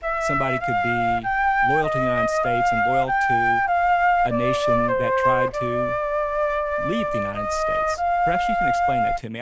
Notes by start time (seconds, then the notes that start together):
0.02 E5
0.60 F5
1.23 G5
1.83 D#5
2.44 F5
3.06 G5
3.67 F5
4.29 D5
4.88 C5
5.52 D5
7.34 D#5
7.96 F5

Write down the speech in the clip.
somebody could be loyal to the United States and loyal to a nation that tried to leave the United States. Perhaps you can explain that to me.